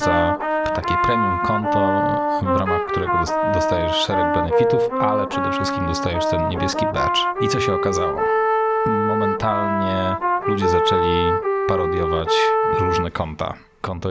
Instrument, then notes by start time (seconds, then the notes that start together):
trombone
0.00 D4
0.41 D#4
0.83 F4
1.62 D4
2.44 C4
2.66 G#4
2.87 G4
3.06 F4
3.27 D#4
4.09 D4
4.48 A#3
4.89 C4
5.31 C#4
6.13 D#4
6.56 C#4
6.74 D#4
6.95 F4
7.35 G4
8.16 A4
9.41 E4
10.21 F4
10.42 G4
10.60 A4
11.42 G4
12.26 A4